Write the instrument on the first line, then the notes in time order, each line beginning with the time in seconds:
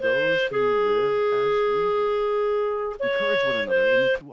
clarinet
0.00 C5
0.50 G#4
2.99 C#5
3.68 C5